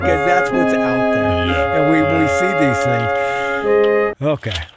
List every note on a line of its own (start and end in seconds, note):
0.00 0.49 C#4
0.00 4.13 G#4
0.00 0.48 C#5
0.00 0.48 F5
0.50 1.47 C4
0.50 1.48 D#5
0.50 1.47 G#5
1.47 3.62 C#4
1.47 3.63 C#5
1.47 3.64 F5
3.62 4.10 G#3
3.62 4.11 C5
3.62 4.13 D#5